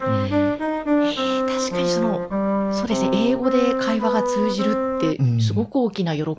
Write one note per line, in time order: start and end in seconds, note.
0.00 0.28 C4
0.29 0.58 D4
0.59 0.85 D#4
0.85 1.13 D4
1.16 1.70 C4
1.70 2.27 F3
2.30 2.87 G3
2.87 3.42 C3
3.42 3.98 C4
3.98 4.56 B3
4.57 5.13 C4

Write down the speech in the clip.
えー確かにその、そうですね、英語で会話が通じるってう、んすごく大きな喜